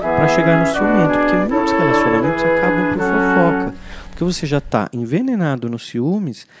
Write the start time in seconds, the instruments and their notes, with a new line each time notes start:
0.00 bassoon E3, clarinet B3, oboe G#4, flute E5
0.37 clarinet C#4
0.73 bassoon B2, clarinet D4, oboe F#4, flute D5
1.08 oboe G#4
1.47 bassoon C#3, clarinet E4, oboe A4, flute C#5
1.87 bassoon D3
2.22 bassoon E3, oboe G#4, flute B4
2.62 clarinet D4
2.96 bassoon F#3, clarinet C#4, oboe F#4, flute A4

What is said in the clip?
para chegar no ciumento, porque muitos relacionamentos acabam por fofoca. Porque você já está envenenado nos ciúmes,